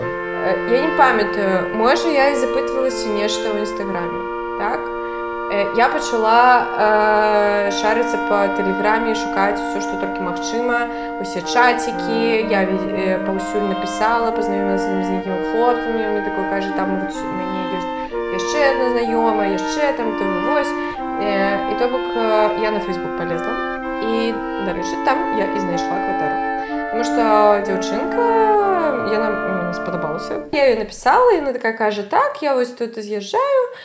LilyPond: <<
  \new Staff \with { instrumentName = "flute" } { \time 4/4 \tempo 4 = 63 c''2 d''4 c''4 | d''1 | f''1 | g''4 dis''4 f''2 |
g''2 a''4 ais''4 | g''8 a''16 ais''4~ ais''16 g''4 a''4 | g''2 a''4 g''4 | f''4 e''4 d''2 | }
  \new Staff \with { instrumentName = "oboe" } { \time 4/4 a'2 ais'4 c''4 | ais'1~ | ais'1~ | ais'2 c''4 ais'4~ |
ais'2 c''4 d''4 | ais'4 d''4 c''2~ | c''8 d''8 c''8 ais'8 a'2~ | a'4. g'8 f'2 | }
  \new Staff \with { instrumentName = "clarinet" } { \time 4/4 f'1~ | f'1 | d'1 | dis'8 d'8 dis'2 d'4 |
dis'2. f'4 | dis'4 f'4 e'4 f'4~ | f'4 e'2. | d'4 cis'4 a2 | }
  \new Staff \with { instrumentName = "bassoon" } { \time 4/4 f2 ais4 a4 | ais1~ | ais1 | dis8 f8 g4 gis4 ais4 |
dis4 dis'8 d'8 c'4 ais4 | dis'4 d'4 c'4 f'4 | c'2 cis'2 | d'4 a4 d2 | }
>>